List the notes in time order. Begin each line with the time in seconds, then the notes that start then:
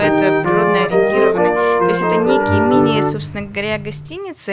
0.00 D#3 D#4 G4 G5
0.43 F3 F4 G#4 D5
0.89 G3 A#3 G4 D#5
1.11 A3 C4
1.33 A#3 D4 F4 D5
1.55 F4 A#4
1.79 F3 C5
2.01 D#4 A4
2.24 G3 D4 A#4
2.46 G2 G4
2.69 D3 A4
2.92 F#4